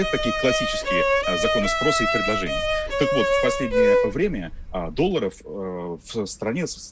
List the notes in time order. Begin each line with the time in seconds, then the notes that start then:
0.00 D#5
0.84 C#5
1.23 D#5
1.63 E5
2.46 D#5
2.90 C#5
3.71 B4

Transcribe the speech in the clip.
Это такие классические э, законы спроса и предложения. Так вот, в последнее время долларов в стране